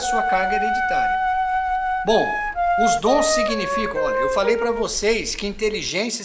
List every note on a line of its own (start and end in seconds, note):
0.00 2.06 F#5
2.06 2.53 G#5
2.54 3.00 F5
3.03 3.47 D#5
3.47 3.94 C#5
3.94 4.40 C5
4.41 4.88 A#4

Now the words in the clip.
sua carga hereditária. Bom, os dons significam, olha, eu falei para vocês que inteligência